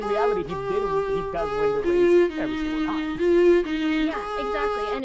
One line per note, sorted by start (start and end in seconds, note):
0.00 0.46 G#4
0.49 1.37 G4
1.37 1.82 G#4
1.84 2.29 F4
2.29 3.18 D#4
3.18 3.63 F4
3.64 4.10 D#4
4.11 5.00 G#4